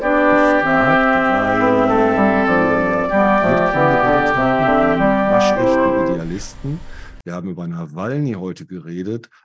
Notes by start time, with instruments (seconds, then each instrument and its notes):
0.00 bassoon B3, clarinet D4, oboe G4, flute D5
0.63 clarinet C4, bassoon C4, flute E5
1.59 bassoon B3
1.87 bassoon A3, oboe A4
2.15 bassoon G3
2.46 bassoon F3, flute D5
3.09 bassoon G3, clarinet B3, oboe G4
3.39 bassoon F3, clarinet A3
3.71 bassoon E3, clarinet B3
4.03 bassoon D3
4.34 bassoon C3, clarinet C4, flute E5
4.65 bassoon D3
4.98 bassoon G3, flute D5
5.26 clarinet B3
5.56 bassoon C3, clarinet E4, flute C5